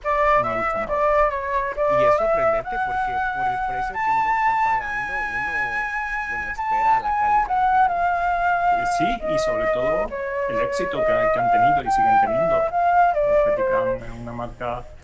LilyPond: \new Staff \with { instrumentName = "flute" } { \time 4/4 \tempo 4 = 137 d''4 e''4 d''4 cis''4 | d''4 e''4 fis''2~ | fis''4 a''2 gis''4~ | gis''2. a''4 |
gis''4 fis''4 f''2~ | f''4 dis''2 cis''4~ | cis''4 dis''4 f''4 g''4 | e''4 f''4 d''4 c''4 | }